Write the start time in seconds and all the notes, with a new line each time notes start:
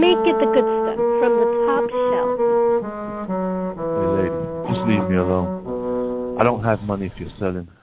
0.00 A3
0.95 A#3
1.89 B3
2.36 A#3
2.80 G#3
3.26 F#3
3.75 E3
4.67 F#3
5.63 B2